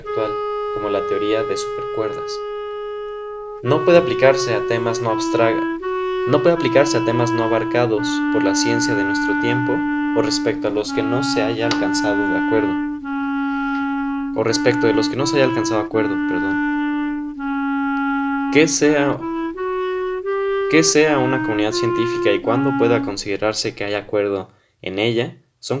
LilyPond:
\new Staff \with { instrumentName = "clarinet" } { \time 4/4 \tempo 4 = 83 gis'1~ | gis'4 fis'2 e'4 | fis'4 e'2 d'4~ | d'2. cis'4 |
d'2 cis'2 | d'4 e'4 d'2 | cis'2 d'8 e'8 fis'4 | g'4 dis'4 f'4 cis'4 | }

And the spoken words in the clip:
actual, como la teoría de supercuerdas no puede aplicarse a temas no no puede aplicarse a temas no abarcados por la ciencia de nuestro tiempo o respecto a los que no se haya alcanzado de acuerdo. O respecto de los que no se haya alcanzado acuerdo, perdón. Que sea que sea una comunidad científica y cuándo pueda considerarse que haya acuerdo en ella son